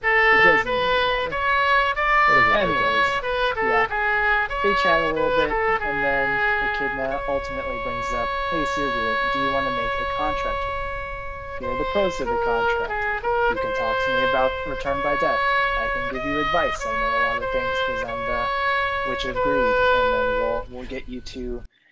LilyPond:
\new Staff \with { instrumentName = "oboe" } { \time 4/4 \tempo 4 = 93 a'4 b'4 cis''4 d''4 | cis''4 b'8 a'8 gis'4 cis''4 | b'8 a'8 gis'2 cis''4~ | cis''1~ |
cis''2 c''4 ais'4 | gis'8 ais'8 c''2 cis''4~ | cis''4 dis''4 cis''4 c''4 | cis''2 b'2 | }